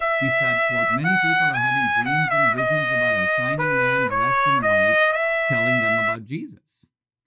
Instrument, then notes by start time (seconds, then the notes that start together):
trumpet
0.00 E5
1.03 F#5
1.53 G#5
2.05 F#5
2.29 E5
2.56 D#5
3.58 B4
4.10 C#5
4.62 D#5
5.13 E5